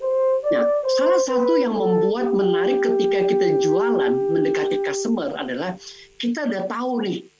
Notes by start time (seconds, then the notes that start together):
0.00 C5
0.43 D5
0.84 C5
1.27 B4
1.72 A4
2.16 G4